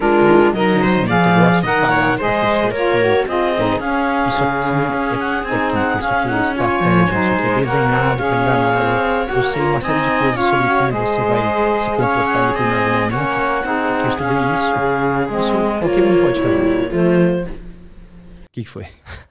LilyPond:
<<
  \new Staff \with { instrumentName = "clarinet" } { \time 4/4 \tempo 4 = 110 ais'4 dis''4 f''4 fis''4 | dis''4 cis''4 dis''4 f''4~ | f''4. fis''8 gis''8 fis''8 f''8 fis''8 | gis''2 fis''4 f''4~ |
f''4 fis''8 ais''8 gis''4 f''4 | dis''2 f''8 fis''8 gis''4 | fis''2 f''2 | dis''4 cis''2 c''4 | }
  \new Staff \with { instrumentName = "viola" } { \time 4/4 f'4 ais'8 c''8 d''4 dis''8 cis''8 | c''4 ais'4 gis'2~ | gis'1 | cis''4 c''4 cis''2~ |
cis''2 dis''4 cis''4 | c''2 cis''4 dis''4 | cis''4 gis'2.~ | gis'4 f'4 e'4 f'4 | }
  \new Staff \with { instrumentName = "saxophone" } { \time 4/4 d'4 dis'4 gis'4 ais'4 | gis'4 f'8 fis'8 f'8 dis'8 cis'4~ | cis'2 dis'4 cis'8 dis'8 | f'4 dis'4 ais'4 gis'4~ |
gis'4 fis'8 f'8 dis'4 f'8 fis'8 | gis'1 | cis'4 dis'4 cis'2 | c'4 f4 g4 a4 | }
  \new Staff \with { instrumentName = "cello" } { \time 4/4 gis4 fis4 f4 dis4 | gis4 ais4 c'4 cis'4 | cis4 cis'4 c'4 cis'4~ | cis'8 f8 fis8 gis8 ais8 c'8 cis'4 |
c'4 ais4 c'4 cis'4 | gis2 cis'4 c'4 | ais4 c'4 cis'4 cis4 | gis4 ais4 ais,4 f4 | }
>>